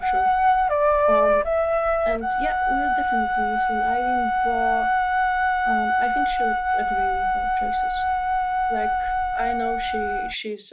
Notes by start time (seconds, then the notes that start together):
0.00 F#5
0.69 D5
1.44 E5
2.20 F#5